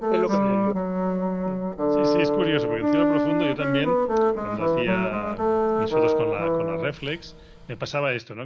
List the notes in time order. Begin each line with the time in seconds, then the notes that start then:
0.00 A3
0.27 G3
0.73 F#3
1.76 D3
2.79 D4
3.58 C#4
3.83 B3
4.07 A3
4.35 G#3
4.58 E3
4.86 F#3
5.10 G#3
5.37 A3
5.89 D#3
6.37 E3